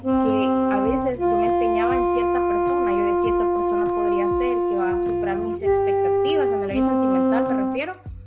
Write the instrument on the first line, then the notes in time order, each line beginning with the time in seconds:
saxophone
0.00 C4
1.14 F4
5.58 G4
6.68 C4